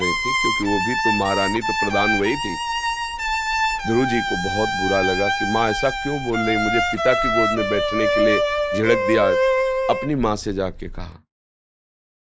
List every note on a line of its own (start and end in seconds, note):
0.00 0.63 C6
0.65 1.24 A5
1.24 1.56 A#5
1.61 1.90 A5
1.90 2.21 G5
2.24 3.18 A#5
3.18 3.79 A5
3.79 6.31 G5
6.33 6.96 F5
6.96 7.56 E5
7.56 8.82 D5
8.83 10.10 C5